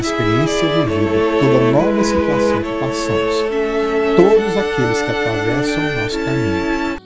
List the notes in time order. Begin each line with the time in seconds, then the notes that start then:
0.00 E4 G#4 E5
0.46 D5
0.87 A3 A4 C#5
1.77 G#3 B4
2.62 A3 A4 C#5
3.49 C#4 E5
4.34 D4 F#5
5.66 G5
6.11 C#4 E4 A5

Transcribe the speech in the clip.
experiência vivida, toda nova situação que passamos, todos aqueles que atravessam o nosso caminho,